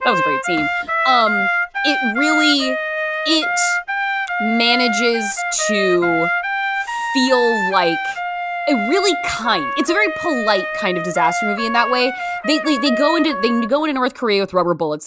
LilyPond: \new Staff \with { instrumentName = "trumpet" } { \time 4/4 \tempo 4 = 140 c''4 f''4 e''4 f''4 | g''4 f''4 dis''2 | f''4 g''4 f''2 | g''8 f''8 dis''4 f''4 g''4 |
ais''4 a''4 g''4 f''4~ | f''2 cis''4 dis''4~ | dis''2 f''4 cis''4 | fis''8 f''8 dis''8 cis''8 dis''4 cis''4 | }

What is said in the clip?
That was a great scene. Um, it really it manages to feel like a really kind it's a very polite kind of disaster movie in that way. They, they go into they go into north korea with rubber bullets.